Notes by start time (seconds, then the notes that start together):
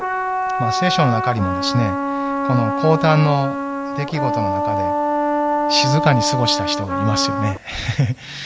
0.00 F#4
1.36 C#4
4.13 D4
6.86 C#4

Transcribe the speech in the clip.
まあ、聖書の中にもですねこの降誕の出来事の中で静かに過ごした人がいますよね。